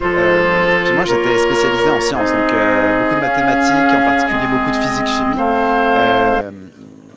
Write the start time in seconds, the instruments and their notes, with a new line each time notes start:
0.00 bassoon F3, clarinet F4, oboe A4, flute C5
1.06 bassoon A#3, oboe A#4, flute C#5
2.14 bassoon C4, clarinet D#4, oboe G#4, flute D#5
3.21 clarinet C#4, bassoon C#4, flute F5
4.27 bassoon G#3, clarinet C4, flute D#5
5.36 bassoon A3, oboe C5, flute F5